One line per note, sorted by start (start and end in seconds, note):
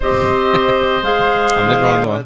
0.00 1.02 C4
0.00 1.03 G4
0.00 2.04 C5
0.00 1.03 D#5
1.02 2.04 G#3
1.02 2.04 G#4
1.02 2.04 F5